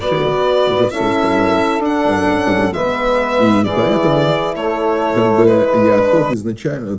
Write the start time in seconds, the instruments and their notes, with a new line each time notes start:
0.00 bassoon B3, horn F#4, saxophone B4, violin D5
0.90 bassoon C#4, horn E4, saxophone A4, violin E5
1.79 bassoon D4, horn D4, violin F#5
2.28 horn C#4
2.72 bassoon G#3, horn B3, saxophone B4, violin E5
3.63 bassoon E3, horn E4, saxophone G#4, violin D5
4.55 bassoon A3, saxophone A4, violin C#5
5.45 bassoon G#3, saxophone B4, violin B4
5.91 horn D4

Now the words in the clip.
шея, уже все оставлялось э, по-другому. И поэтому как бы Яков изначально,